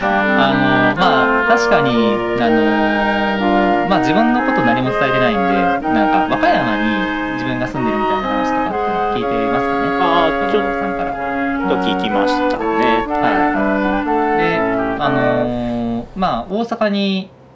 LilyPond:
<<
  \new Staff \with { instrumentName = "flute" } { \time 4/4 \tempo 4 = 124 g'8 a'8 ais'4 c''4 d''4~ | d''4 g''2 f''4 | fis''4 gis''4 dis''4 f''4 | g''4 gis''2. |
ais''4 gis''4 fis''4 f''4~ | f''1 | fis''2 a''4 fis''4 | e''8 fis''16 g''16 fis''4 e''4 d''4 | }
  \new Staff \with { instrumentName = "oboe" } { \time 4/4 d'4 g'4 f'2 | ais'1~ | ais'4 gis'4 c''4 cis''8 c''8 | ais'4 c''2. |
dis''2 c''4 cis''4~ | cis''2. gis'4 | ais'4 b'4 cis''4 a'4 | b'4 a'4. g'8 fis'4 | }
  \new Staff \with { instrumentName = "clarinet" } { \time 4/4 ais8 c'8 d'4 c'4 ais4 | f'4 dis'2 f'4 | dis'2 gis'2 | dis'1 |
fis'4 dis'4 gis'2~ | gis'2. cis'4~ | cis'4 d'4 e'4 d'4~ | d'2 cis'4 a4 | }
  \new Staff \with { instrumentName = "bassoon" } { \time 4/4 g2 a4 ais4 | ais,4 dis4 dis'4 d'4 | dis'4 c'4 gis4 cis'4 | dis'4 gis2. |
dis'4 c'4 gis4 cis'4~ | cis'2. cis4 | fis4 b4 a4 d'4 | g4 a4 a,4 d4 | }
>>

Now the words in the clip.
あのまあ確かにあのまあ自分のこと何も伝えてないんでなんか和歌山に自分が住んでるみたいな話とかっていうのは聞いてますかね。おあーちょ父さんから。と聞きましたね。ははいいはい。であのまあ大阪に